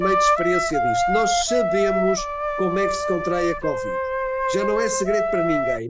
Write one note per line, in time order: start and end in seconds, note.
0.00 0.35 D5
0.35 0.72 E5
0.72 1.45 F5
1.47 2.16 E5
2.16 3.60 D5
3.62 5.04 C5
5.04 5.77 E5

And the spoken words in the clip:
meio de experiência disto. Nós sabemos como é que se contrai a Covid. Já não é segredo para ninguém.